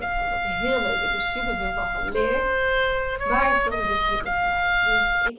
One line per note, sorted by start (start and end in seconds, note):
0.00 2.11 F5
2.14 3.19 C5
3.19 3.70 C#5
3.70 4.23 D#5
4.25 5.30 F5